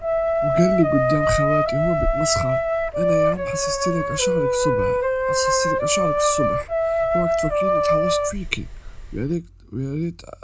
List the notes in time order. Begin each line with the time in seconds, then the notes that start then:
0.00 E5
0.83 D#5
1.66 E5
2.92 D5
3.36 C#5
4.19 B4
5.02 C5
5.79 D5
6.68 E5
7.50 D5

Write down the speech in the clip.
وقال لي قدام خواتي هو بتمسخر أنا يا عم حسستلك عشعرك الصبح حسستلك عشعرك الصبح اوعك تفكريني تحرشت فيكي ويا ريت ويا ريت